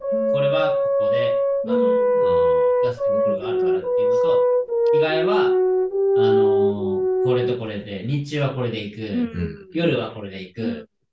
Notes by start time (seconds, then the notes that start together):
0.00 C#5
1.67 B4
2.97 C#5
3.40 F#4
3.83 B4
4.68 A#4
5.09 F#4
5.90 G4
6.76 F#4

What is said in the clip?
これはここで、あの、うんあガこれがあるからっていうのと、着替えは、あのーこれとこれで、日中はこれで行く、うん夜はこれで行く、うんっ